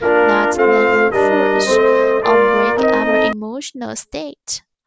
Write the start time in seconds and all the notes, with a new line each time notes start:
0.01 A#3 D4 F4 A#4
0.56 A3 C4 F5
1.10 G3 D4 A#4 D#5
1.66 A3 C4 C5
2.22 A#3 F4 A#4 D5
2.76 C4 D#4 D#5
3.05 A4